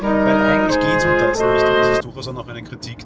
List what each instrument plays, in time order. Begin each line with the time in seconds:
0.00 bassoon G3, clarinet D#4, oboe A#4, flute D#5
0.67 bassoon G#3, oboe G#4, flute C5
0.99 clarinet F4
1.32 bassoon A3, flute D#5
1.39 clarinet F#4, oboe C5